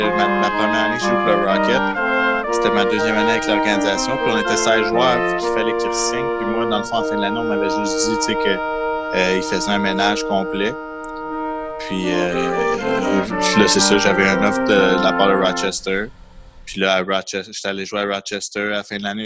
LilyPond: <<
  \new Staff \with { instrumentName = "trumpet" } { \time 4/4 \tempo 4 = 122 c''2 d''4 dis''8 g''8 | f''4 d''4 g''2~ | g''4 f''4 dis''4 d''4~ | d''2 g''2~ |
g''1~ | g''1~ | g''2 f''8 dis''8 d''8 c''8 | ais'2 a'2 | }
  \new Staff \with { instrumentName = "oboe" } { \time 4/4 gis'2. ais'4 | c''4 ais'2. | c''2 a'4 ais'4~ | ais'1~ |
ais'1~ | ais'1~ | ais'4 dis''8 d''8 c''8 ais'8 a'4 | g'2 f'2 | }
  \new Staff \with { instrumentName = "saxophone" } { \time 4/4 f'4 dis'4 f'4 dis'8 d'8 | c'4 f'4 dis'2~ | dis'4 f'2.~ | f'2 dis'2~ |
dis'1~ | dis'1~ | dis'8 f'8 g'4 c'4 d'4~ | d'4 c'2. | }
  \new Staff \with { instrumentName = "bassoon" } { \time 4/4 f8 g8 gis4 g8 f8 g4 | a4 ais4 dis4 dis'8 d'8 | c'8 ais8 a4 f4 ais4~ | ais4 ais,4 dis2~ |
dis1~ | dis2. dis'4~ | dis'8 d'8 c'8 ais8 a8 g8 fis4 | g8 f8 e8 c8 f2 | }
>>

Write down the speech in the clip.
ma, première année, je joue pour le Rocket, c'était ma deuxième année avec l'organisation. Puis on était 16 joueurs qu'il fallait qu'ils signent. Puis moi, dans le fond, en fin de l'année, on m'avait juste dit que euh, faisait un ménage complet. Puis euh, euh, là, c'est ça, j'avais un offre de, la part de Rochester. Puis là, à Rochester, j'étais allé jouer à Rochester à la fin de l'année.